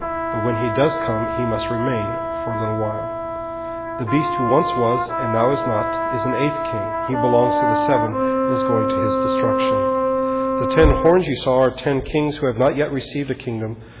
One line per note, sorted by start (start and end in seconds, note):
0.00 4.06 E4
4.06 5.08 F4
5.08 7.11 E4
7.11 8.11 D4
8.11 11.16 C4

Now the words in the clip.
But when he does come, he must remain for a little while. The beast who once was and now is not is an eighth king. He belongs to the seven and is going to his destruction. The ten horns you saw are ten kings who have not yet received a kingdom,